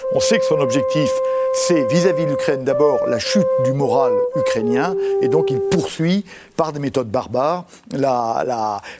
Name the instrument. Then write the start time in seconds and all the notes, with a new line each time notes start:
horn
0.00 C5
2.68 D5
3.23 C5
3.78 B4
4.31 C5
4.58 G#4
4.83 G4